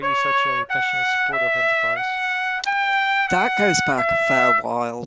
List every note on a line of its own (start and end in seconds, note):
0.01 0.67 C#5
0.69 1.32 F#5
1.32 1.96 E5
1.96 2.62 F#5
2.65 3.28 G5
3.28 3.94 F#5
3.97 4.63 E5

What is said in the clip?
you such a passionate supporter of enterprise that goes back a fair while